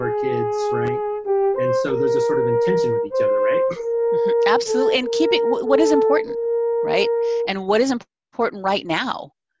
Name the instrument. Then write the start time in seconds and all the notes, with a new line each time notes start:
horn
0.00 G#4
1.25 G4
1.55 C5
1.88 A#4
3.11 C5
3.76 A#4
4.66 A4
5.02 A#4
5.63 A4
6.26 A#4